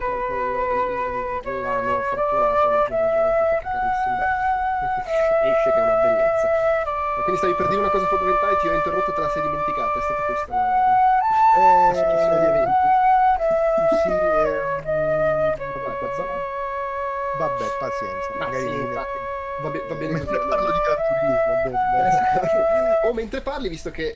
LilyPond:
\new Staff \with { instrumentName = "flute" } { \time 4/4 \tempo 4 = 83 b'2 cis''4 d''4 | e''4 fis''2 e''4~ | e''4. d''2~ d''8~ | d''2~ d''8 fis''4 a''8~ |
a''8 e''4 fis''4 e''4 dis''8 | cis''8 dis''4 cis''2~ cis''8~ | cis''1 | d''4 e''4 fis''4 e''4 | }